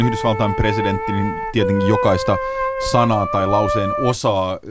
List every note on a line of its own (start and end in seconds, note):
0.00 1.53 A4
1.58 2.06 B4
2.06 3.09 C5
3.10 4.14 D5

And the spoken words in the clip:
Yhdysvaltain presidentti, niin tietenkin jokaista sanaa tai lauseen osaa